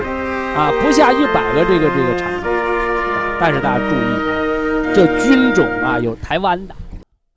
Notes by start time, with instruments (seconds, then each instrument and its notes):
0.00 bassoon C4, cello G4, trumpet C5, oboe D#5
0.64 bassoon A#3
1.22 bassoon A3, cello F4
1.79 bassoon F3
2.42 bassoon A#3, trumpet A#4, oboe D5
3.05 bassoon G#3
3.60 bassoon G3, cello D#4, oboe D#5
4.22 bassoon D#3
4.83 bassoon A#2, oboe F5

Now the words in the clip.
啊，不下一百个这个这个厂家，是吧？但是大家注意啊，这菌种啊，有台湾的。